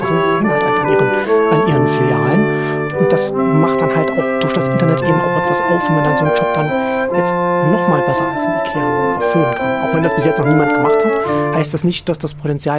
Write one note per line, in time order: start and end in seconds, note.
0.00 0.21 F#3
0.00 0.43 E4
0.00 0.43 G4
0.00 0.42 C#5
0.21 0.40 E3
0.40 0.82 F#3
0.40 1.26 D4
0.40 0.84 A4
0.40 0.84 D5
0.84 1.25 G3
0.84 1.05 G4
0.84 1.25 B4
1.05 1.22 F#4
1.22 1.67 A3
1.22 2.90 A3
1.22 1.64 E4
1.22 1.66 C#5
1.66 2.94 D3
1.66 2.92 F#4
1.66 3.32 D5
2.90 3.35 G3
2.90 3.31 B3
2.90 4.17 G4
3.31 4.15 C4
3.31 4.58 C4
3.31 5.01 E5
4.17 5.02 G4
4.17 5.84 C5
4.58 5.00 C3
5.01 5.42 F3
5.01 6.66 F4
5.01 6.24 A5
5.44 5.62 F4
5.62 5.80 E4
5.80 6.01 D4
5.80 6.68 D5
6.03 6.24 C4
6.24 6.68 A#3
6.24 7.08 G5
6.66 7.10 C4
6.66 7.08 E4
6.66 8.33 C5
7.10 7.91 F3
7.10 8.35 F4
7.10 9.20 A5
7.91 8.12 F4
8.13 8.33 E4
8.33 8.53 D4
8.33 8.74 E4
8.33 8.74 E5
8.53 8.73 C#4
8.73 8.94 D4
8.73 9.58 F4
8.73 9.17 A4
8.96 9.17 C4
9.17 9.59 A#3
9.17 9.57 D5
9.17 10.02 G5
9.57 10.01 C4
9.57 10.62 E4
9.57 9.78 C5
9.83 10.00 A#4
10.00 10.42 C#4
10.00 11.66 A4
10.00 10.21 A5
10.21 10.42 G5
10.42 10.82 D4
10.42 10.84 F5
10.64 11.05 D4
10.82 11.24 A3
10.82 11.26 E5
11.05 11.23 C#4
11.23 11.67 D3
11.23 11.64 F4
11.23 11.68 D5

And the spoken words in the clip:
Sie sind, hängen halt an ihren, an ihren Filialen. Und das macht dann halt auch durch das Internet eben auch etwas auf, wie man dann so einen Job dann jetzt noch mal besser als ein Ikea nochmal erfüllen kann. Auch wenn das bis jetzt noch niemand gemacht hat, heißt das nicht, dass das Potenzial